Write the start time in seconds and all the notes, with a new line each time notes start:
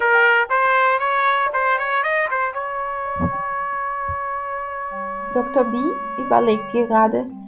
0.00 A#4
0.49 C5
0.99 C#5
1.53 C5
1.78 C#5
2.03 D#5
2.30 C5
2.53 C#5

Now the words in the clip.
Dr. B überlegt gerade,